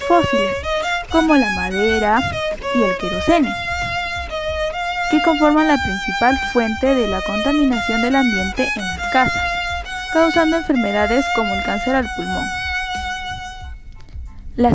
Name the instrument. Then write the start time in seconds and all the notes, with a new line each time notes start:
violin
0.00 C#5
0.63 D#5
0.82 F5
1.10 F#5
1.28 G#5
1.70 F#5
2.16 F5
2.32 D#5
2.61 C#5
2.99 D#5
3.43 F5
4.29 D#5
4.72 F5
5.56 G5
6.85 D#5
7.72 F5
8.10 F#5
8.56 G#5
8.78 F#5
8.97 F5
9.85 F#5
10.74 F5
12.01 F#5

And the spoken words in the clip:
fósiles, como la madera y el querosene, que conforman la principal fuente de la contaminación del ambiente en las casas, causando enfermedades como el cáncer al pulmón. La